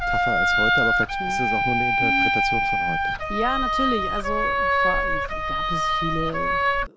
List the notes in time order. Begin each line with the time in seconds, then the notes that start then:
0.00 F5
1.08 G5
3.19 D#5
4.23 C#5
5.29 D#5
6.33 C#5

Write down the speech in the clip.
Tougher als heute, aber vielleicht ja. ist es auch nur eine Interpretation mhm. von heute. Ja, natürlich. Also war, gab es viele